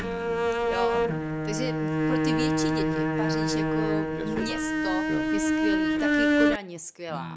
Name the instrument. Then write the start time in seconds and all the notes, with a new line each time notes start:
cello
0.00 A#3
1.09 D#3
4.39 D#4
5.99 D4